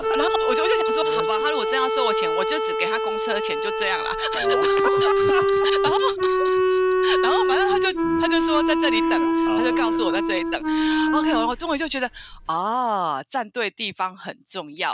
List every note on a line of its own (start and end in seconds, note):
0.00 4.41 A4
4.42 6.16 G4
6.16 7.92 F#4
7.93 10.57 E4
10.59 11.47 D#4